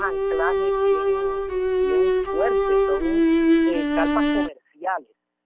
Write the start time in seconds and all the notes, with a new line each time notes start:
0.00 G4
1.49 F#4
2.25 G4
3.00 E4
3.73 D4